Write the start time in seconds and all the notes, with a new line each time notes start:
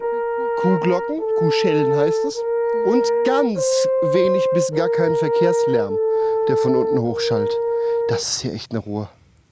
0.00 A#4
1.18 A4
2.35 A#4
3.55 C5
4.72 A#4
5.86 A4
7.05 A#4